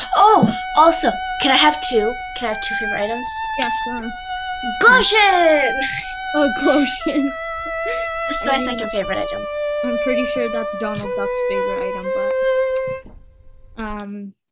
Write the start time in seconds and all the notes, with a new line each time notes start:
0.00 F#5
2.50 G5
3.00 A5
4.02 F#5
5.03 G5
6.01 F#5
7.00 E5
9.01 D5
11.03 B4
12.02 C5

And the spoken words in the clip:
Oh, also, can I have two? Can I have two favorite items? Yeah, sure. Goshen! Oh, Glotion. That's I my mean- second favorite item. I'm pretty sure that's Donald Duck's favorite item, but um